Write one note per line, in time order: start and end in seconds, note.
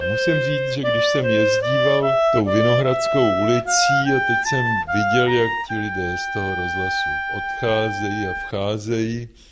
0.00 0.79 C5
0.82 1.22 D5
1.22 1.61 C5
1.61 2.01 D5
2.01 2.42 E5
2.45 2.83 D5
2.83 3.64 E5
3.64 4.04 F5
4.04 4.44 G5
4.44 4.84 A5
4.86 5.26 F5
5.26 5.66 A#5
5.68 8.51 G5